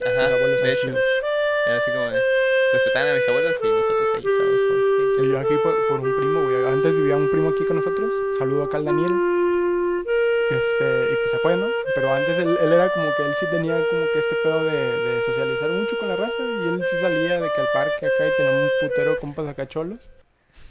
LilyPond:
\new Staff \with { instrumentName = "clarinet" } { \time 4/4 \tempo 4 = 100 b'4. c''8 d''4. c''8~ | c''4 b'4 a'4 g'4~ | g'4 a'4 g'2~ | g'2~ g'8. f'4~ f'16~ |
f'8. ais'2. c''16~ | c''8. d''2 ais'4~ ais'16~ | ais'1 | c''4 d''4 c''4. b'8 | }